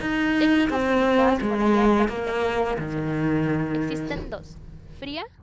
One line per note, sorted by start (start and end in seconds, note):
0.00 0.69 D#4
0.69 1.38 C4
1.41 2.08 G#3
2.08 2.77 A#3
2.78 4.16 D#3